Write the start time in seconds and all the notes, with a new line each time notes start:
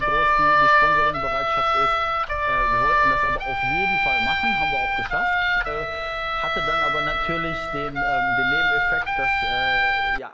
0.00 D5
1.13 E5
2.28 D5
3.39 G5
5.09 F5
5.64 E5
7.95 F5
9.06 G5